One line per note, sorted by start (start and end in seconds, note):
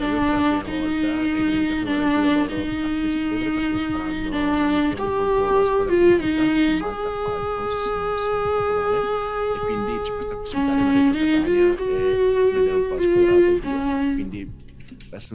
0.00 0.62 D4
0.67 1.86 D#4
1.86 2.47 D4
2.49 4.32 D#4
4.32 4.94 D4
4.98 5.89 G4
5.89 6.20 F4
6.20 6.80 D#4
6.80 10.51 G#4
10.53 11.14 C#4
11.14 11.45 D#4
11.45 11.76 F4
11.78 12.98 F#4
12.98 13.59 F4
13.64 14.25 C#4